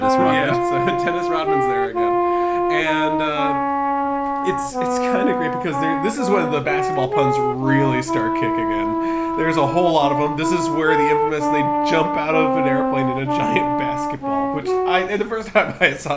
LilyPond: \new Staff \with { instrumentName = "saxophone" } { \time 4/4 \tempo 4 = 127 c'4 f'2 g'4 | f'2 dis'4 cis'4~ | cis'2 b2 | cis'4 b4 fis'4 gis'4 |
dis'4 e'2.~ | e'4 d'4 e'4 a'4 | d'2 c'2 | d'2 cis'4 fis'4 | }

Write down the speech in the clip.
Dennis Rodman. Yeah, so Dennis Rodman's there again, and. Uh, it's it's kind of great because there. This is when the basketball puns really start kicking in. There's a whole lot of them. This is where the infamous they jump out of an airplane in a giant basketball, which I the first time I saw